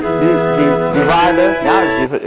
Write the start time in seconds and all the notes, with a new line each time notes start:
0.00 E3 B3 G#4 E5
0.92 A4 F#5
1.15 E4 B4 G#5
1.62 A3 C#5 A5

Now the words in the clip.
die, die, die waarden, ja, dus die,